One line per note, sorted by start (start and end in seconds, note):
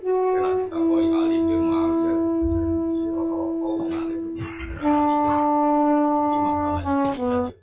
0.00 0.68 F#4
0.68 4.77 E4
4.77 6.81 D4
6.81 7.15 C#4
7.15 7.49 B3